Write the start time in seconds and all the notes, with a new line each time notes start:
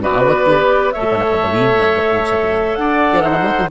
0.00 B3 F#4 B4 D5
0.46 G4
0.92 A3 A4 C#5 E5
2.75 D4 D5 F#5
3.22 D#4 C5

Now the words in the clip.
maawat yo, ti panakabalin nga agapo sa dilangit. Ti aramatan